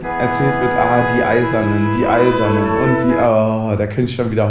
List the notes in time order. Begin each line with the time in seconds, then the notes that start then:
0.00 E3 B3 G#4 B4
1.39 E4
1.99 G#3 B4
2.41 A3 C#5
2.62 A4
2.83 E4 B4
3.08 G#4